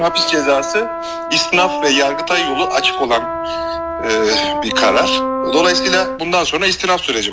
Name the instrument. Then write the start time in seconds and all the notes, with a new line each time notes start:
trombone
0.00 E4
1.54 D4
1.92 E4
2.30 F#4
3.12 E4
4.28 D4
4.66 C4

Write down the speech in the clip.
hapis cezası istinaf ve yargıtay yolu açık olan e, bir karar. Dolayısıyla bundan sonra istinaf süreci